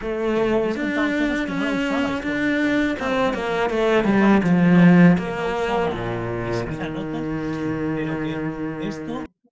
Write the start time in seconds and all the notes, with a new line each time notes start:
0.01 A3
0.75 D4
1.47 C#4
2.22 D4
2.99 C4
3.33 A#3
3.70 A3
4.04 G3
4.43 F3
5.18 A#3
5.92 A#2
6.67 D#3